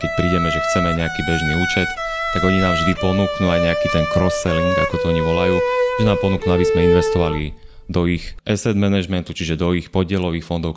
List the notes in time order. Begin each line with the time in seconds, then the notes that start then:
0.00 E5
0.98 F#5
1.96 E5
2.96 D5
4.47 C#5
4.90 B4
6.41 A4